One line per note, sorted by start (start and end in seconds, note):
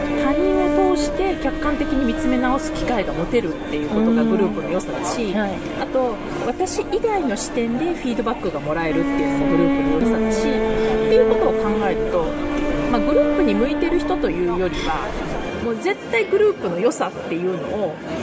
0.00 1.11 D4
1.14 3.32 D#4
3.32 8.87 D4
8.89 10.01 C#4
10.01 12.23 A3
12.23 14.45 D4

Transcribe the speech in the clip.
他人を通して客観的に見つめ直す機会が持てるっていうことがグループの良さだし、はい。あと私以外の視点でフィードバックがもらえるっていうのもグループの良さだし、っていうことを考えると、まあ、グループに向いてる人というよりはもう絶対グループの良さっていうのを